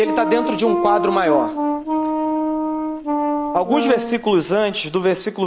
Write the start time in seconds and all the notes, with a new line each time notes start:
0.00 D#4
0.61 F4
1.22 D#4
1.52 D4
1.82 D#4
3.01 D4
3.61 A#3